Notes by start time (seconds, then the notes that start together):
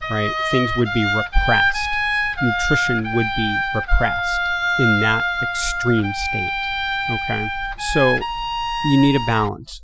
0.01 D#5
0.84 F5
1.32 G5
1.73 G#5
2.36 F5
3.04 G5
3.87 F5
6.02 G5
7.77 G#5
8.20 A#5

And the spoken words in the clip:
right? Things would be repressed. Nutrition would be repressed in that extreme state. Okay. So you need a balance